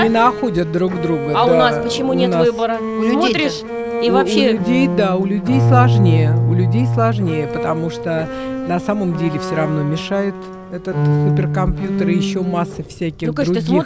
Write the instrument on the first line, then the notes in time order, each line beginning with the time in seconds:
double bass
0.00 G#3
0.93 A#3
2.75 A3
3.66 A#3
4.57 F3
5.47 A#2
7.27 A#3
8.21 C4
9.10 F#3
10.91 D3
11.80 G3